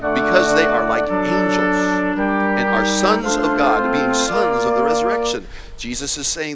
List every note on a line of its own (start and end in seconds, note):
0.00 1.08 D3
0.00 1.06 A3
0.00 1.08 F#4
0.00 2.15 D5
1.06 2.15 F#3
1.06 2.67 D4
1.06 2.16 A4
2.15 3.22 G3
2.15 3.22 G4
2.15 3.22 A#4
2.69 3.22 D#4
3.22 4.29 A3
3.22 3.77 D4
3.22 5.37 F4
3.22 4.27 C5
3.77 4.30 C4
4.27 5.38 A#3
4.27 5.34 D5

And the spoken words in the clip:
because they are like angels and are sons of God, being sons of the resurrection. Jesus is saying